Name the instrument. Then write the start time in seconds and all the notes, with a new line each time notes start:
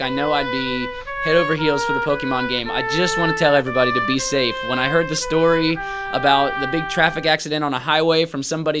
oboe
0.00 B4
1.05 C#5
1.57 A#4
2.08 B4
2.65 A4
3.64 D5
4.17 C5
5.20 B4
5.74 G4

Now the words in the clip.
I know I'd be head over heels for the Pokemon game. I just want to tell everybody to be safe. When I heard the story about the big traffic accident on a highway from somebody